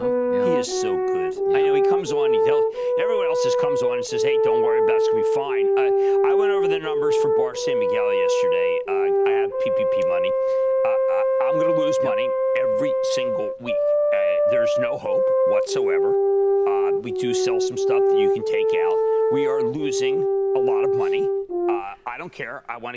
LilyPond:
\new Staff \with { instrumentName = "horn" } { \time 4/4 \tempo 4 = 88 b4 fis'4 g'4 a'4 | b'2 a'2 | g'2 a'4 b'4~ | b'4 g'4 c''2~ |
c''1 | d''2 c''4 g'4~ | g'4 fis'4 g'4 a'4~ | a'4 g'2~ g'8 f'8 | }